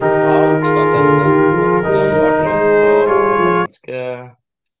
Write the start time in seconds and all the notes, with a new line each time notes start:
0.00 D#3 D#4 G4 A#4
0.61 F4 G#4
0.95 D3
1.22 D#3 G4
1.52 F3 G#4
1.83 G3 D#4 A#4
2.12 D#3
2.43 G#3 G#4 C5
3.06 G3 F4 C#5
3.38 F3